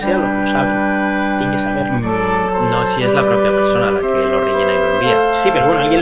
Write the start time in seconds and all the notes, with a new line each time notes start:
0.00 G3 D4 B4 G5
2.01 F#3 A4 D5 A5
2.52 C5
2.99 G3 G4 B4 D5
4.00 C4 C5 E5
4.52 B3
5.02 A3 A4 F5